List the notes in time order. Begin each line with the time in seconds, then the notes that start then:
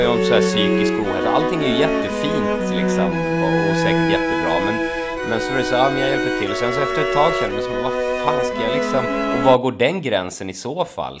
0.00 F#3 F#4 A4 C#5
0.51 E4 G#4
1.03 B3 D#4 F#4 D#5
1.53 A3 C#4
2.06 G#3 B3 B4
2.59 F#3
3.09 E3 E4 G#5
4.15 E4
5.15 D#4 F#4 F#5
6.45 A#3 C#5 E5
7.49 B3 B4 D#5
8.51 G#3 B3 E5
9.07 C#4